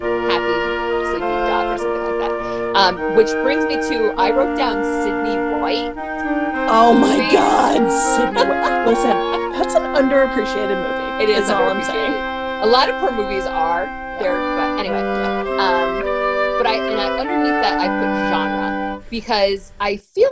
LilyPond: <<
  \new Staff \with { instrumentName = "flute" } { \time 4/4 \tempo 4 = 101 d''4. dis''8 f''4 d''4~ | d''4 g''2 f''4~ | f''2 g''2 | gis''4 g''4 f''4 g''8 gis''16 ais''16 |
gis''8 g''2.~ g''8~ | g''1~ | g''4 f''4 e''4 d''4 | e''4 fis''4 g''2 | }
  \new Staff \with { instrumentName = "oboe" } { \time 4/4 ais'2 c''4 ais'4~ | ais'1~ | ais'2. c''4~ | c''4 ais'4 gis'4 cis''4 |
c''1~ | c''1 | d''4 b'4 c''4 d''4 | c''8 b'8 a'4 b'2 | }
  \new Staff \with { instrumentName = "clarinet" } { \time 4/4 f'1~ | f'4 dis'2 d'4~ | d'2 dis'2~ | dis'4 cis'8 dis'8 f'2~ |
f'4 e'2.~ | e'1 | d'4 g'2.~ | g'4 d'2. | }
  \new Staff \with { instrumentName = "bassoon" } { \time 4/4 ais,4 ais4 a4 ais4 | ais,4 dis2 ais4~ | ais2 dis'8 d'8 c'8 ais8 | gis4 ais8 c'8 cis'8 c'8 ais4 |
c'1~ | c'1 | b4 g4 c'4 b4 | c'4 d'4 g2 | }
>>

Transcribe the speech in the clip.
happy sleepy doc or something like that. Um, which brings me to I wrote down Sydney White. Oh my Movie. god, Sydney. Wa- Listen, that's an underappreciated movie. It is all I'm saying. A lot of her movies are Yeah. there, but anyway. Yeah. Um, but I and I underneath that I put genre because I feel